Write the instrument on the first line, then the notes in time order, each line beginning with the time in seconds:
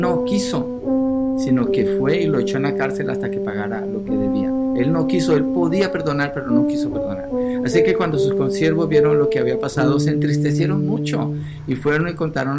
tuba
0.00 B3
0.84 C4
1.63 G3
4.07 C4
5.68 C#4
6.48 D4
6.91 C#4
7.30 B3
7.70 A3
8.12 G3
8.90 A3
9.76 D3